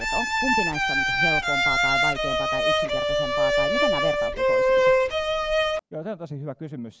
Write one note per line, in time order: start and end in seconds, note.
0.00 0.72 A5
0.74 1.42 G5
1.42 2.15 F5
2.15 2.87 D#5
2.88 4.33 D5
4.36 5.09 C5
5.10 5.79 D#5